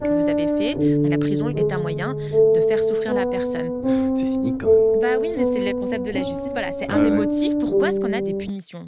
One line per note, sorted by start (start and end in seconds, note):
0.00 0.76 D4
0.76 1.52 D3
1.54 2.31 G#3
2.31 3.07 A3
3.07 3.83 B3
3.83 4.60 C4
4.63 5.36 A3
5.36 6.13 B3
6.14 6.91 C#4
6.92 7.69 D4
7.70 8.47 G3